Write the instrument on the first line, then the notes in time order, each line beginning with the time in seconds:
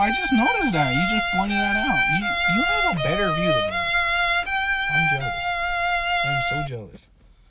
violin
0.01 G5
0.72 F5
1.48 G5
2.21 F5
2.97 D#5
3.70 F5
4.45 G5
5.20 F5